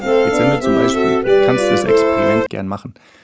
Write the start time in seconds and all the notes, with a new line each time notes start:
0.00 A3 C4 A4 F5
0.30 B3 D4
0.60 C4 E4 G4 E5
0.92 F#4 A4
1.23 G3 G4 B4 D5
1.56 F4
1.84 A3 E4 A4 C5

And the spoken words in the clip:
Jetzt, wenn du zum Beispiel, kannst du das Experiment gern machen.